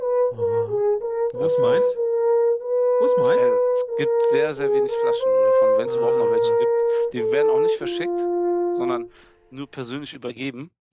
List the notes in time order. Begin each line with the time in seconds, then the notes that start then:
0.00 B4
0.37 A#4
0.67 G#4
1.00 A#4
1.34 B4
1.95 A#4
2.60 B4
3.88 A#4
4.56 G#4
4.88 A#4
5.19 C5
5.83 A#4
7.15 A4
7.81 F4